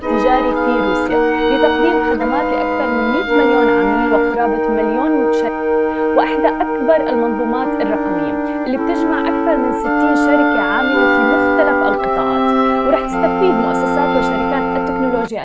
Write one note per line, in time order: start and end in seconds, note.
0.00 1.08 B3
0.00 3.26 D#4
0.00 1.09 G#4
0.00 0.55 D#5
0.55 1.09 F5
1.08 2.17 A#3
1.08 2.16 A#4
1.08 2.18 F#5
2.16 3.27 G#3
2.16 3.25 B4
2.16 4.37 F5
3.25 4.36 A#3
3.25 4.35 D4
3.25 8.70 A#4
4.37 7.60 D#3
4.37 8.74 D#4
4.37 9.82 G5
7.60 8.70 D4
8.71 9.80 C#4
8.71 9.82 E4
8.71 10.89 A4
9.82 10.91 D4
9.82 11.97 D4
9.82 11.97 F5
10.89 11.99 B3
10.89 13.07 G4
11.97 15.24 C4
11.97 13.08 C4
11.97 13.07 E5
13.10 15.28 F3
13.10 15.28 A4
13.10 15.28 F5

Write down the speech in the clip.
تجاري في روسيا. لتقديم خدمات لأكثر من 100 مليون عميل وقرابة مليون شركة وإحدى أكبر المنظومات الرقمية اللي بتجمع أكثر من 60 شركة عاملة في مختلف القطاعات. ورح تستفيد مؤسسات وشركات التكنولوجيا